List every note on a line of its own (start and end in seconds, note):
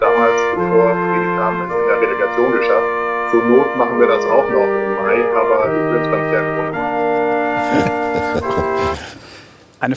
0.01 0.55 A#3
0.01 4.48 F4
0.01 0.56 A#4
0.01 0.58 D5
0.55 1.67 F3
0.55 1.68 A4
0.55 1.68 C5
1.68 3.92 A#3
1.68 8.43 A#4
1.68 5.60 D5
3.92 4.48 G#3
4.48 5.05 G3
4.48 5.04 G4
5.04 5.62 A#3
5.04 5.32 G#4
5.32 5.60 F4
5.60 6.73 D#3
5.60 6.72 G4
5.60 6.72 D#5
6.72 8.95 A#3
6.72 8.41 D4
6.72 8.40 F5
8.41 8.95 E4
8.41 8.95 G4
8.41 8.95 C5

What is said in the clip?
damals, bevor Friedi kam, es in der Relegation geschafft. Zur Not machen wir das auch noch im Mai, aber ich würde es ganz gerne ohne machen. Eine